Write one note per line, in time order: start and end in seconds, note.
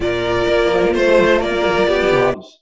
0.00 0.45 A#2
0.00 2.33 F4
0.00 0.93 A#4
0.00 0.94 D5
0.48 0.94 A#3
0.93 1.40 A3
0.93 1.40 C5
0.93 1.41 C5
1.40 1.87 A#3
1.40 1.88 A#4
1.40 2.34 D5
1.87 2.34 B3
1.87 2.34 G4